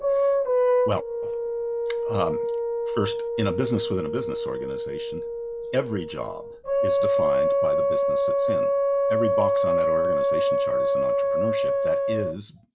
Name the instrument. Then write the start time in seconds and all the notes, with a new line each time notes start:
horn
0.00 C#5
0.45 B4
0.93 A#4
6.64 C#5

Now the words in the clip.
Well, um, first, in a business within a business organization, every job is defined by the business it's in every box on that organization chart is an entrepreneurship that is